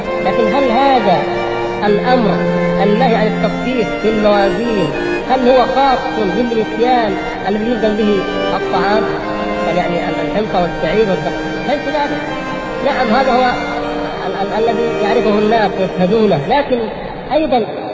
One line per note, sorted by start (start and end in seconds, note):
0.00 0.61 A3
0.00 3.10 F4
0.00 0.63 C5
0.00 0.95 C5
0.64 1.21 A#3
0.64 1.85 D5
0.95 1.10 A#4
1.11 1.23 A4
1.21 1.83 A#2
1.21 1.84 A#4
1.85 3.70 F3
1.85 3.67 A4
1.85 3.07 C5
3.07 3.71 C4
3.07 4.29 F5
3.67 4.00 A#3
3.67 4.02 D4
3.67 7.96 A#4
4.01 4.32 C4
4.01 4.29 D#4
4.29 4.62 D4
4.29 4.60 F4
4.29 4.92 A#5
4.60 4.92 C4
4.60 4.91 D#4
4.92 5.21 D4
4.92 5.23 F4
4.92 5.23 G#5
5.21 5.52 A#3
5.21 5.54 D4
5.21 7.06 G5
5.53 7.66 D#4
5.53 7.99 D#4
7.06 7.37 F5
7.38 9.21 G5
7.66 7.97 D4
7.99 8.27 C4
7.99 8.60 D4
7.99 8.58 D5
8.27 8.58 B3
8.58 8.90 C4
8.58 9.80 D#4
8.58 9.19 G4
8.90 9.20 A#3
9.20 9.81 G#3
9.20 9.82 C5
9.20 10.43 F5
9.80 10.44 A#3
9.80 10.41 D4
9.80 12.26 A#4
10.41 11.67 D#3
10.41 13.47 D#4
10.41 12.87 G5
11.67 11.96 D#4
11.96 12.26 D4
12.26 12.60 C4
12.26 13.49 C5
12.60 12.89 A#3
12.87 13.50 G#3
12.87 13.79 F5
13.50 14.11 A#3
13.50 14.12 D4
13.50 16.57 A#4
13.82 16.58 D#5
14.12 16.56 D#3
14.12 16.58 G4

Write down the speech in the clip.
لكن هل هذا الأمر النهي عن التطفيف في الموازين هل هو خاص بالمكيال الذي يوزن به الطعام؟ يعني الحنطة والشعير والدقيق ليس ذلك. نعم هذا هو ال- ال- الذي يعرفه الناس ويشهدونه. لكن أيضا